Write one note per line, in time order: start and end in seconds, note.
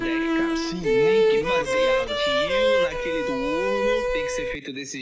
0.00 0.81 E4
0.83 1.43 A4
1.43 1.63 B4
1.64 2.06 C5
2.07 2.48 D5
2.48 2.89 C5
2.89 4.55 B4